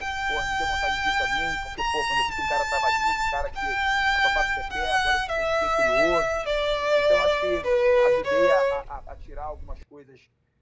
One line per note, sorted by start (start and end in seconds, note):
0.00 1.76 G5
1.77 2.31 A#5
2.31 3.49 A5
3.55 4.70 G5
4.70 5.28 F#5
5.28 6.45 E5
6.45 7.63 D5
7.63 8.22 B4
8.24 8.83 C#5